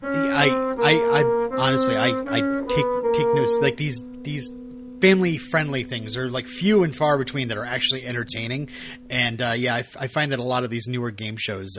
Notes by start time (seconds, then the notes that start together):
0.02 C#4
0.38 C4
0.76 A#3
1.49 C4
2.24 C#4
2.66 B3
3.02 A#3
3.72 B3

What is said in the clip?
I, I, I honestly, I, I take take notes. Like these these family friendly things are like few and far between that are actually entertaining. And uh, yeah, I, f- I find that a lot of these newer game shows